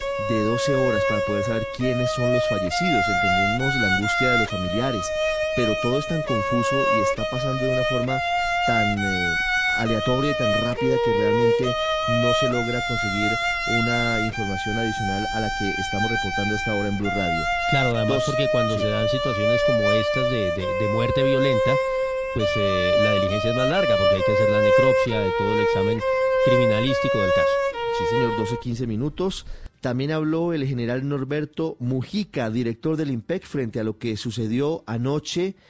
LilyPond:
\new Staff \with { instrumentName = "violin" } { \time 4/4 \tempo 4 = 67 cis''2 dis''4 f''4 | fis''8 f''8 dis''2 cis''4 | dis''4 f''4 fis''4 dis''4 | ais'4 dis''4 f''2 |
g''2. f''4 | dis''4 d''2 c''4~ | c''4 d''4 dis''8 d''8 c''4 | ais'4 c''4 cis''4 ais'4 | }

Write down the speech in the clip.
de 12 horas para poder saber quiénes son los fallecidos. Entendemos la angustia de los familiares, pero todo es tan confuso y está pasando de una forma tan eh, aleatoria y tan rápida que realmente no se logra conseguir una información adicional a la que estamos reportando esta hora en Blue Radio. Claro, además porque cuando se dan situaciones como estas de, de, muerte violenta, pues eh, la diligencia es más larga porque hay que hacer la necropsia de todo el examen criminalístico del caso. Sí, señor, 12, 15 minutos. También habló el general Norberto Mujica, director del IMPEC, frente a lo que sucedió anoche